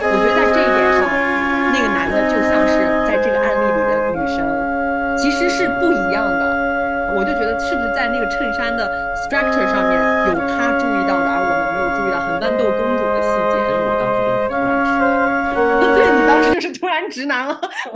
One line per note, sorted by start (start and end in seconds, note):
0.00 1.04 C4
0.00 0.53 G#4
0.00 1.01 D#5
0.00 4.13 G#5
0.53 1.02 F#4
1.01 2.08 C#4
1.01 2.06 F4
1.01 2.04 C#5
2.09 3.12 C4
2.09 3.12 D#4
2.09 3.12 D#5
3.12 4.13 G#3
3.12 15.51 G#4
3.12 4.15 C5
4.13 9.31 C#4
4.13 9.31 C#5
4.13 9.30 F5
9.30 10.35 D#5
9.30 10.33 G#5
9.37 10.34 C4
10.33 11.38 C#4
10.33 12.42 C#5
10.33 12.40 F5
11.40 12.42 C#3
12.42 14.48 G#3
12.42 14.49 C5
12.42 14.48 D#5
14.48 15.52 C#4
14.48 15.00 C#5
14.48 15.53 F5
15.00 15.26 C5
15.26 16.54 C#5
15.51 16.54 A#3
15.51 16.03 C#4
15.51 16.54 F#5
16.06 16.54 D#4